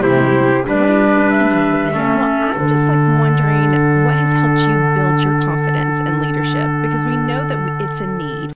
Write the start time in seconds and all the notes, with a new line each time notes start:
0.00 C3 E4 G4 C5
0.65 G3 D4 B4 D5
1.29 E5
1.92 A3 C#4 A4
2.54 D3 D4 F#5